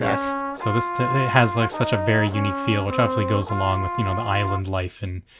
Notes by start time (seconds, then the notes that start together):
0.02 C#4
0.60 F4
1.72 D#4
2.31 C#4
2.87 C4
3.48 F4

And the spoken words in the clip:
Yes. So this t- it has like such a very unique feel, which obviously goes along with you know the island life and